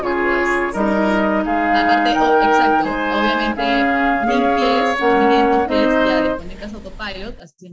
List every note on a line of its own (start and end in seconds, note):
0.00 0.71 C#3
0.00 0.72 F4
0.00 0.72 G#4
0.00 0.73 C#5
0.72 1.45 G3
0.72 3.55 D#4
0.72 1.43 A#4
0.72 1.44 D#5
1.45 2.15 G#3
1.45 2.13 G#4
1.45 2.14 F5
2.13 2.84 D#3
2.13 2.84 A#4
2.13 2.83 G5
2.83 3.54 G#3
2.83 3.55 C5
2.83 3.54 G#5
3.55 4.26 C#3
3.55 4.23 C#4
3.55 4.26 G#4
3.55 4.97 F5
4.23 4.59 C#4
4.23 4.94 G#4
4.23 5.68 C#5
4.59 4.94 C4
4.98 5.67 A#3
4.98 5.65 C#4
4.98 5.67 F#5
5.65 6.38 C4
5.65 6.35 D#4
5.65 6.40 C5
5.65 6.38 D#5